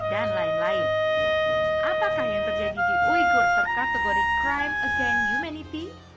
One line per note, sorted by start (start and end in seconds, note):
0.00 2.73 D#5
2.76 3.65 F5
3.65 4.56 A#5
4.56 5.43 G#5